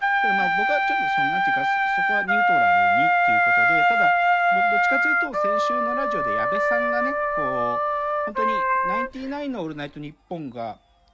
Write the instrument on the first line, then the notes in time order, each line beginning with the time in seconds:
trumpet
0.00 G5
2.27 F5
5.32 D5
8.35 C5